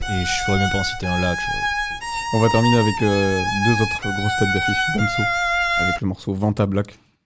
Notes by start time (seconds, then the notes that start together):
0.02 F#5
1.02 G#5
2.00 A#5
2.99 G#5
4.02 F#5
4.97 F5